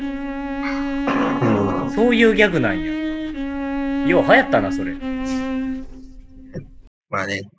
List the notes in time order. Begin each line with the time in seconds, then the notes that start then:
0.00 C#4
2.50 D#4
3.34 C#4
4.99 C4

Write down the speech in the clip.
うん、そういうギャグなんや。よう流行ったな、それ。まあね、